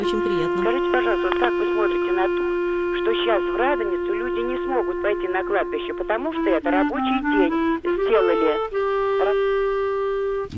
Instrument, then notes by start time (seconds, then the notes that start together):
clarinet
0.00 F4
6.31 E4
6.61 D4
6.93 C4
7.21 D4
7.48 E4
7.83 F4
7.97 G4
8.10 A4
8.71 G4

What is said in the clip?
Очень приятно. Скажите, пожалуйста, вот как вы смотрите на то, что сейчас в Радоницу люди не смогут пойти на кладбище, потому что это рабочий день сделали.